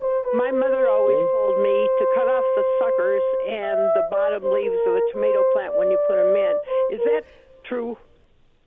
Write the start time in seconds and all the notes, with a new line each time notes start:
0.00 C5
0.24 B4
0.49 C5
3.61 E5
4.11 D5
4.42 C5
4.62 A#4
5.13 C5
5.65 D5
6.67 C5
6.97 A#4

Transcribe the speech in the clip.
My mother always Okay. told me to cut off the suckers and the bottom leaves of a tomato plant when you put them in. Is that true?